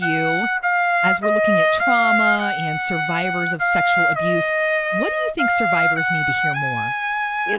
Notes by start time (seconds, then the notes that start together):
0.00 F#5
0.62 F5
1.21 D#5
1.79 F5
2.39 F#5
3.59 F5
4.15 D#5
5.38 F5
5.96 F#5
6.54 G#5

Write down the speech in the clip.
you. As we're looking at trauma and survivors of sexual abuse, what do you think survivors need to hear more? you